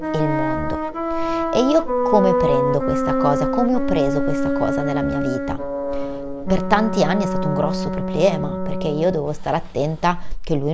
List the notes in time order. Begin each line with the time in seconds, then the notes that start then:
0.00 D#4
0.93 E4
1.85 B3
2.77 C4
3.71 C#4
5.56 C#3
6.45 F#3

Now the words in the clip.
il mondo. E io come prendo questa cosa? Come ho preso questa cosa nella mia vita? per tanti anni è stato un grosso problema perché io dovevo stare attenta che lui